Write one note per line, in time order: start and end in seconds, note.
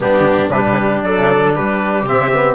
0.00 0.52 G2
0.00 0.50 B3
0.00 0.54 D4
0.00 0.50 G4
0.50 1.02 G3
0.50 2.06 D4
0.50 1.05 G4
0.50 1.02 B4
1.02 1.54 F#3
1.02 1.55 A4
1.02 1.54 D5
1.55 2.08 G3
1.55 2.54 G4
1.55 2.07 B4
2.06 2.32 C4
2.06 2.54 C4
2.06 2.54 E5
2.33 2.54 B3